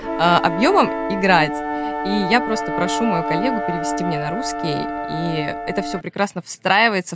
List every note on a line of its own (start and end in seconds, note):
0.00 1.21 C#4
0.00 1.20 E4
0.00 6.01 A4
0.00 1.23 E5
1.20 6.00 D4
1.20 6.01 D4
1.20 2.44 F#5
2.44 6.01 F5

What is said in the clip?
э, объемом играть, и я просто прошу мою коллегу перевести мне на русский, и это все прекрасно встраивается